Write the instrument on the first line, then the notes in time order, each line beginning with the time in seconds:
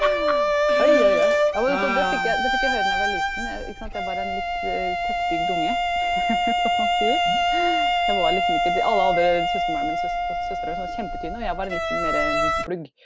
violin
0.00 D5
1.52 G5
3.92 F5
11.69 E5